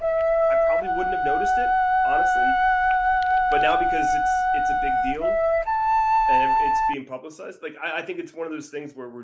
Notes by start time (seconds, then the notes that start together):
0.00 E5
0.81 F#5
5.20 E5
5.65 A5